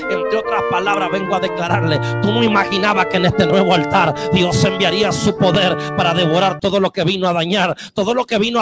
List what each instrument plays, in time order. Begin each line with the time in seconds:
0.00 tuba A3, trombone C4, horn C5, trumpet F5
0.23 trumpet D#5
0.42 tuba A#3, trombone F4, horn A#4, trumpet D5
0.83 tuba D#3, trombone G4, trumpet C5
1.24 tuba F3, trombone F4, horn A4
1.46 trombone D#4
1.65 tuba A#2, trombone D4, horn F4, trumpet A#4
2.49 tuba A#3, trumpet D5
2.90 tuba A3, horn A#4, trumpet E5
3.11 tuba G3
3.29 tuba A3, trombone C#4, horn A4, trumpet F5
3.70 tuba D3, trombone D4
3.93 horn G#4
4.14 tuba A3, horn A4, trumpet E5
4.52 trombone C#4
5.36 tuba D3, trombone F#4, trumpet D5